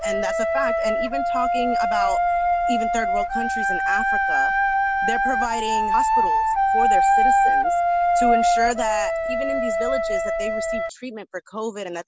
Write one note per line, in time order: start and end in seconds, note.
0.00 1.09 E5
1.10 3.28 F5
3.28 5.46 G5
5.48 6.55 A5
6.55 7.63 G5
7.63 8.72 F5
8.74 10.89 E5